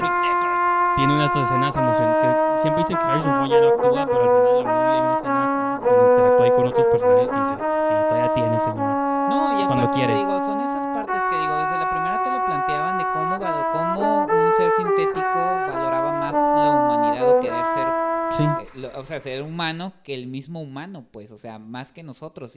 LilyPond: \new Staff \with { instrumentName = "trombone" } { \time 4/4 \tempo 4 = 103 f'2. dis'4~ | dis'4 e'8 cis'8 ais8 b16 cis'16 b4 | dis'4 cis'4 b4. ais8 | b8 cis'8 dis'2 cis'4~ |
cis'2. fis'4~ | fis'2. e'4 | d'8 a'4 g'8 fis'4 e'4 | d'4. b8 e'2 | }